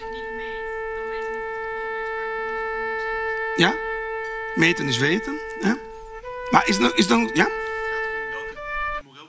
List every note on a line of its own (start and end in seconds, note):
0.00 6.23 A4
6.23 7.15 B4
7.17 8.55 A4
8.55 9.01 D5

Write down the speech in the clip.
het niet meet, dan weet je niet wat het gevolg is. Kan je doen alsof er niks is. Ja? Meten is weten. Ja? Maar is, dan- is dan. Ja? Het gaat erom welke, een moreel